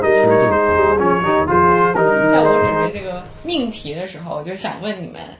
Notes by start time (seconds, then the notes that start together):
0.00 G3 D#4 A#4 D#5
0.29 C#5
0.48 G#3 G#4 C5
0.76 G3
0.98 F3 C#4 C#5
1.22 D#3 D#4 G4
1.46 F3 F4 G#4 C5
1.95 G3 D#4 A#4
2.19 D#3
2.41 G#3 C5
2.66 G#4